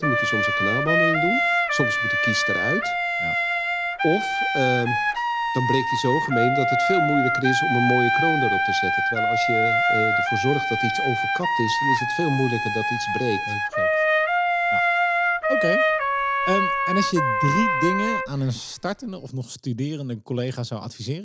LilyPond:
\new Staff \with { instrumentName = "trumpet" } { \time 4/4 \tempo 4 = 105 d''4. dis''8 f''4 d''4~ | d''4 f''2 g''4~ | g''8 gis''8 ais''2 f''4~ | f''4 g''2. |
f''2 g''2 | ais''4 gis''2. | dis''4 f''2 dis''4 | cis''2 c''2 | }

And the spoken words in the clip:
Dan moet je soms een kanaalbehandeling doen. Soms moet de kies eruit. Ja. Of ehm, dan breekt hij zo gemeen dat het veel moeilijker is om een mooie kroon erop te zetten. Terwijl als je eh, ervoor zorgt dat iets overkapt is, dan is het veel moeilijker dat iets breekt. Dat het breekt. Nou, oké. Ehm, en als je drie dingen aan een startende of nog studerende collega zou adviseren,